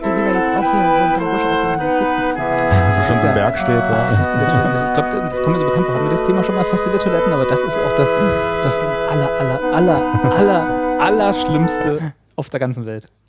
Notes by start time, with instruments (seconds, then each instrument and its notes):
0.00 bassoon C4, clarinet E4, oboe A4, flute E5
0.32 flute F#5
0.60 bassoon B3, oboe B4, flute G5
1.18 bassoon A3, oboe C5, flute F#5
1.76 bassoon B3, clarinet D#4, oboe B4
2.34 bassoon E3, clarinet B3, oboe G#4, flute E5
2.95 bassoon C#3
3.54 bassoon F#3, clarinet A#3, oboe F#4
4.14 bassoon B2, clarinet B3, flute D#5
5.30 bassoon B3, clarinet F#4, oboe B4
5.92 bassoon A3
6.46 bassoon G#3, clarinet G#4
7.05 bassoon B3, clarinet A4
7.39 clarinet F#4
7.65 bassoon E3, clarinet G#4, flute E5
9.57 bassoon B3, clarinet D#4, flute F#5
11.61 oboe A4